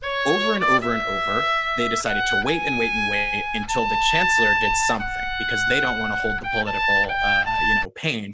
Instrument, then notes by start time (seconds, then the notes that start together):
oboe
0.02 C#5
0.60 D5
0.81 E5
2.05 F#5
2.45 G#5
3.68 A5
4.99 F#5
6.43 G5
6.66 A5
7.08 G5
7.45 A5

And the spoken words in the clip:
over and over and over, they decided to wait and wait and wait until the chancellor did something because they don't want to hold the political uh, you know pain